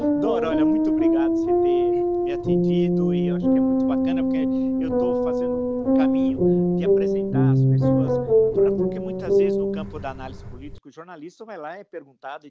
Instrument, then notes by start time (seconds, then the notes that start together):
tuba
0.00 D4
0.24 A#3
0.50 D#4
0.99 E4
1.46 F4
2.45 F3
3.42 C4
4.89 B3
5.85 C4
6.39 F3
6.83 G3
7.32 C3
7.81 C4
8.06 B3
8.27 A3
8.55 G3
8.77 F#3
9.28 G3